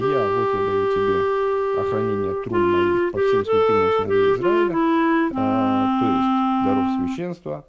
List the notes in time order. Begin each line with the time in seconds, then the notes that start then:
0.00 G4
2.49 F4
3.13 G4
3.44 A4
4.06 G4
4.39 F4
4.69 E4
5.31 C4